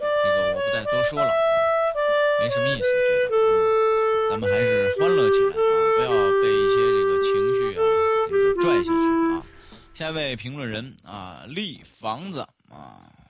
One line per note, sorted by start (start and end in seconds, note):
0.00 0.55 D5
0.55 0.82 C#5
0.84 1.11 D5
1.15 1.94 E5
1.94 2.49 D5
2.49 2.76 C#5
2.79 3.29 B4
3.29 4.39 A4
4.41 4.96 B4
4.96 5.51 G4
5.53 6.08 A4
6.08 7.73 G4
7.74 8.29 A4
8.29 8.55 G4
8.55 8.82 F4
8.84 9.39 E4